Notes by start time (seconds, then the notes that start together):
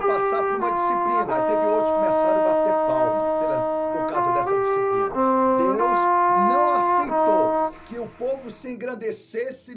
0.00 G4
0.60 F4
1.29 D#4
4.13 F4
4.46 G4
5.14 C4
5.78 F4
7.07 D#4